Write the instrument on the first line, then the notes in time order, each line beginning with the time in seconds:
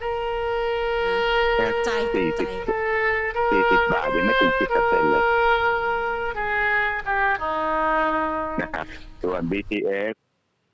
oboe
0.00 A#4
2.66 A4
3.34 A#4
4.02 C5
4.69 A#4
6.35 G#4
7.05 G4
7.38 D#4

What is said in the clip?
นะใจสี่สิบสี่สิบบาทยังไม่ถึงสิบเปอร์เซ็นเลยนะครับ ส่วน BTS